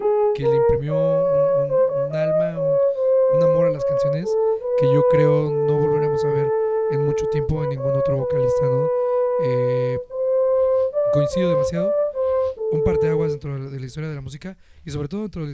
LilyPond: \new Staff \with { instrumentName = "horn" } { \time 4/4 \tempo 4 = 143 gis'4 ais'4 cis''2 | c''8 cis''8 dis''4 cis''4 c''4~ | c''4 cis''4 a'4 b'4~ | b'4 a'2.~ |
a'2 b'8 cis''4 b'8~ | b'1 | c''2 d''4 c''4 | d''4 c''4 a'2 | }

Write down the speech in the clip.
que le imprimió un, un- un alma, un, un amor a las canciones que yo creo no volveremos a ver en mucho tiempo en ningún otro vocalista, ¿no? Eh, coincido demasiado. Un parteaguas dentro de la, historia de la música y sobre todo dentro de la